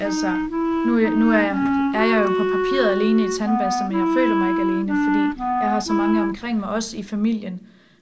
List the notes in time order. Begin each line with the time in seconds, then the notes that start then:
0.00 D#4
0.48 E4
1.01 D#4
1.48 C#4
1.94 F#4
3.41 B3
3.89 E4
4.85 D4
5.35 B3
5.85 E4